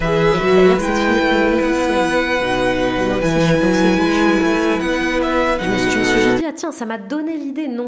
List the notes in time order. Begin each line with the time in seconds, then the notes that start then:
0.00 E3 G#4 B4 E5
0.39 F#3 F#4
0.78 G#3 E4 G5
1.19 A3
1.60 B3 F#5
2.40 B2 D#4
3.20 E3 E4 G#5
3.62 F#3
3.98 G#3
4.42 A3
4.79 B3 F#5
5.22 E5
5.58 B2 D#4 F#5
5.99 A4